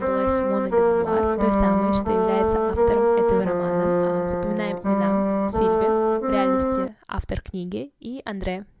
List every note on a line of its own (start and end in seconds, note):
0.00 0.69 C4
0.71 1.04 A#3
1.04 1.36 A3
1.36 2.03 G3
2.03 2.72 A3
2.75 3.43 A#3
3.43 4.81 F3
4.83 5.52 G3
5.52 6.20 A3
6.20 6.88 C4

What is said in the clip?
была Симоной де Бувар, той самой, что является автором этого романа. А, запоминаем имена Сильве, в реальности автор книги, и Андре,